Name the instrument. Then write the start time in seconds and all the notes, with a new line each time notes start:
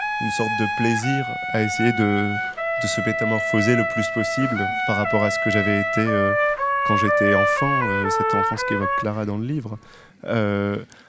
trumpet
0.00 G#5
1.02 F#5
2.56 E5
4.55 F#5
5.04 E5
6.05 D5
6.57 C#5
7.07 D5
7.56 C#5
7.81 B4
8.04 A4
8.57 B4
8.80 C#5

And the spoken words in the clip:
une sorte de plaisir à essayer de, se métamorphoser le plus possible par rapport à ce que j'avais été euh, quand j'étais enfant, euh, cette enfance qu'évoque Clara dans le livre. Euh,